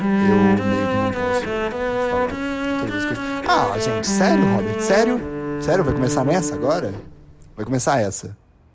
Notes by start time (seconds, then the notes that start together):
0.00 G3
0.57 C4
1.13 B3
1.45 A3
1.71 B3
2.30 C#4
2.88 D4
3.15 C#4
3.46 B3
3.73 A3
4.06 G3
4.59 A3
5.19 D3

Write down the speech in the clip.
Eu meio que não posso falar todas as coisas. Ah, gente, sério, Robert? Sério? Sério? Vai começar nessa agora? Vai começar essa.